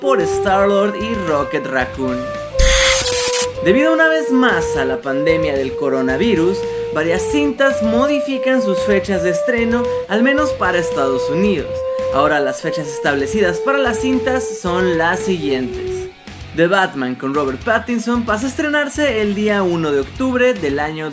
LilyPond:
\new Staff \with { instrumentName = "horn" } { \time 4/4 \tempo 4 = 119 g'4 c''2. | d''4 c''4 b'4 c''4 | ais'2 c''4 ais'4~ | ais'2 a'4 d''4~ |
d''8 c''4. d''4 b'4 | c''4 b'2 c''4~ | c''8 d''8 c''8 ais'8 a'2~ | a'4 b'4 a'8 g'8 fis'4 | }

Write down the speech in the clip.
por Star-Lord y Rocket Raccoon. Debido una vez más a la pandemia del coronavirus, varias cintas modifican sus fechas de estreno, al menos para Estados Unidos. Ahora las fechas establecidas para las cintas son las siguientes. The Batman con Robert Pattinson pasa a estrenarse el día 1 de octubre del año